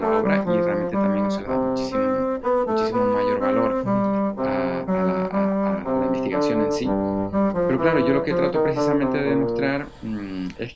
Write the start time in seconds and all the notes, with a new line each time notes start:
0.00 A3
0.23 G3
0.44 F3
0.92 G3
1.45 C3
1.90 C4
2.43 B3
2.65 A3
2.91 B3
3.39 C4
3.84 G3
4.36 C3
4.86 F#3
5.31 G3
5.84 C3
6.30 D3
6.83 G2
7.31 G3
7.53 F3
7.76 E3
8.29 F3
8.52 D#3
8.74 D3
9.00 C3
9.23 A#2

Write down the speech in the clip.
la obra y realmente también se le da muchísimo, muchísimo mayor valor a, la, investigación en sí. Pero claro, yo lo que trato precisamente de demostrar mm, es